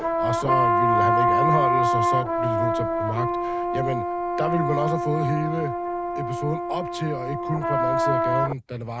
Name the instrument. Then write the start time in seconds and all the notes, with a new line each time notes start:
trombone
0.00 E4
0.46 F4
2.25 E4
3.14 F4
7.60 E4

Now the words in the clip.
og så ville han ikke anholdes, og så blev de nødt til at bruge magt. Jamen, der ville man også have fået hele episoden op til, og ikke kun på den anden side af gaden, da det var,